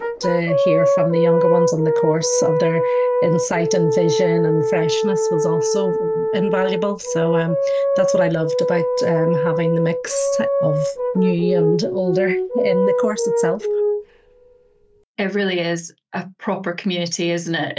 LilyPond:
\new Staff \with { instrumentName = "horn" } { \time 4/4 \tempo 4 = 137 ais'8 b'8 cis''4. b'4. | ais'4 b'2. | a'1~ | a'1 |
b'4 cis''2 b'4~ | b'2. cis''4~ | cis''4 b'8 a'8 gis'4 fis'4~ | fis'8 b'4. ais'4 gis'4 | }